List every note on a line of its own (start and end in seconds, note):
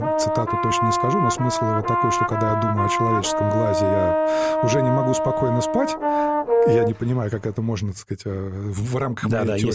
0.00 0.46 D#4
0.46 1.37 F4
1.37 1.83 E4
1.84 2.30 F4
2.30 2.76 E4
2.76 3.22 F4
3.23 6.00 D#4
6.00 6.46 D4
6.46 6.92 A#3